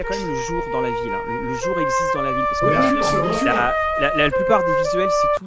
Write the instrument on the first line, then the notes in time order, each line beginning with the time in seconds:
flute
0.02 A#4
1.61 C5
2.15 D5
3.22 D#5
4.31 C5
4.84 D5